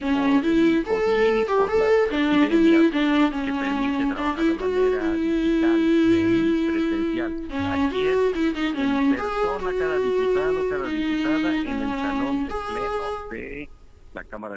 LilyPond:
\new Staff \with { instrumentName = "viola" } { \time 4/4 \tempo 4 = 144 cis'4 e'4 a'4. g'8 | a'4 d'4 e'4 d'4 | cis'2 d'8 e'8 fis'4 | e'1~ |
e'2 cis'4 fis'4 | e'8 dis'8 cis'4 gis'4 fis'4~ | fis'2 dis'2 | cis'2 gis'2 | }